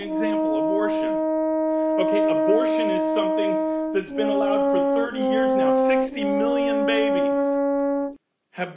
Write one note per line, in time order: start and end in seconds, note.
0.00 4.07 D#4
4.07 5.09 C#4
5.09 6.10 C4
6.10 8.13 C#4